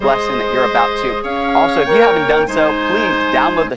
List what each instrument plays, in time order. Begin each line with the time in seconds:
0.00 bassoon G#3, clarinet G#4, oboe C5, flute D#5
1.23 bassoon C#4, oboe C#5, flute F5
1.85 bassoon A#3, clarinet A#4, flute G5
2.46 bassoon G#3, clarinet D#4, oboe C5, flute G#5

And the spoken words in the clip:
blessing that you're about to. Also, if you haven't done so, please download the